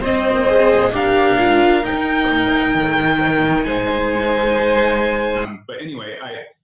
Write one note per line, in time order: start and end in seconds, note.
0.00 0.91 C4
0.00 0.47 C4
0.00 0.91 C5
0.00 0.95 D#5
0.47 0.92 G#4
0.92 1.83 D4
0.92 1.38 G4
0.92 3.65 A#4
0.92 1.85 F5
1.38 1.83 F4
1.83 2.74 D#4
1.83 5.45 D#4
1.83 3.63 G5
2.74 3.65 D#3
3.63 5.45 G#3
3.63 5.45 C5
3.63 5.45 G#5